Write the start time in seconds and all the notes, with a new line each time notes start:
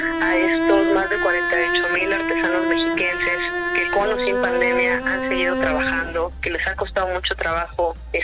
0.00 E4
0.99 F4
1.98 E4
3.00 F4
4.02 B3
5.00 C4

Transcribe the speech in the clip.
a estos más de 48 mil artesanos mexiquenses que con o sin pandemia han seguido trabajando, que les ha costado mucho trabajo eh,